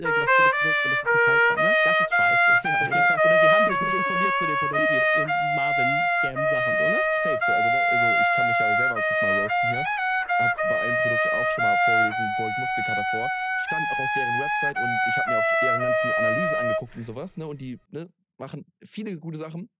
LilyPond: \new Staff \with { instrumentName = "trumpet" } { \time 4/4 \tempo 4 = 114 ais'8 c''8 d''4 ais'4 dis''4 | f''4 g''8 f''8 dis''4 cis''4~ | cis''4 dis''4 f''2 | dis''2 f''2~ |
f''4 dis''4 f''8 fis''16 gis''16 fis''8 f''8 | dis''2 f''4 fis''4~ | fis''2 gis''2 | fis''4 e''4 dis''2 | }